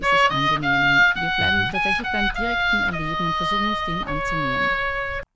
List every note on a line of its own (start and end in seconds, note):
0.02 0.29 C#5
0.29 0.58 D#5
0.62 1.15 F5
1.15 1.73 F#5
1.73 2.02 G#5
2.03 2.32 F#5
2.34 2.92 F5
2.92 4.06 D#5
4.06 5.22 C#5